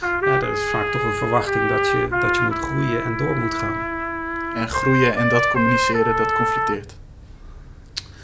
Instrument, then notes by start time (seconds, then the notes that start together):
trumpet
0.02 F4
0.21 G4
0.41 G#4
1.46 G4
2.11 F4
2.50 E4
4.72 C5
5.15 D5
5.55 C5
5.94 A4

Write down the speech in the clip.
er is vaak toch een verwachting dat je, dat je moet groeien en door moet gaan. En groeien en dat communiceren, dat conflicteert?